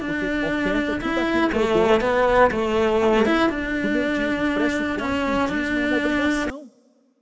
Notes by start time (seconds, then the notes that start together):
0.00 D4
1.01 E4
1.52 A3
2.00 B3
2.51 A3
3.25 E4
3.49 D4
4.98 C#4
5.49 D4